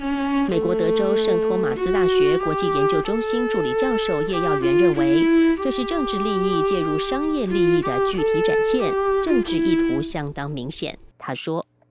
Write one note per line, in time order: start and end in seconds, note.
0.00 0.48 C#4
0.51 1.76 A3
1.76 2.40 F#4
2.40 3.04 G4
3.04 4.32 A4
4.32 4.62 G4
4.62 4.94 F4
4.96 5.56 E4
5.56 7.48 G4
7.50 7.82 F4
7.82 8.14 G4
8.18 8.79 A4
8.79 9.27 G4
9.27 9.43 F4
9.47 10.11 E4